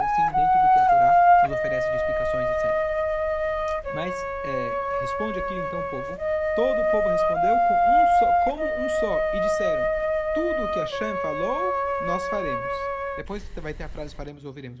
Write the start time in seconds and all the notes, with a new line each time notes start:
0.00 G#5
0.32 F#5
0.88 F5
1.48 D#5
3.83 C#5
6.17 D#5
7.34 F5
8.56 D#5
10.90 C#5